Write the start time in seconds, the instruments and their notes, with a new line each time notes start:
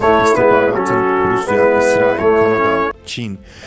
0.00 trombone A3, tuba A3, horn E4, trumpet C#5
0.34 tuba G#3, trombone B3, trumpet B4
0.72 tuba F#3, trombone C#4, horn F#4, trumpet A4
1.45 tuba G#3, trombone B3, horn E4, trumpet B4
2.18 trombone A3, tuba A3, trumpet C#5
2.56 trombone C#4